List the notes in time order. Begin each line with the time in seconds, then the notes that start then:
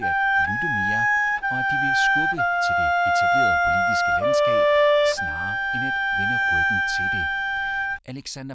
0.00 G5
0.46 G#5
1.41 G5
2.37 F5
4.20 D5
5.16 G5